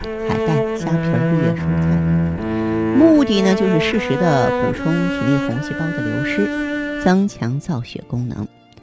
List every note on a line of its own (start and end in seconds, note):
0.02 0.79 A3
0.79 1.57 E3
1.57 2.36 E2
2.38 3.15 A2
3.15 3.94 A3
3.95 4.74 B3
4.76 5.52 C#4
5.52 7.09 D4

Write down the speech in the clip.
海带、虾皮、绿叶蔬菜。目的呢，就是适时的补充体内红细胞的流失，增强造血功能。